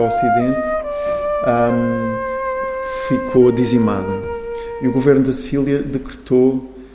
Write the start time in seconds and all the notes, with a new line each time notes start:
0.00 F5
0.39 D#5
0.83 D5
1.68 C5
3.40 A#4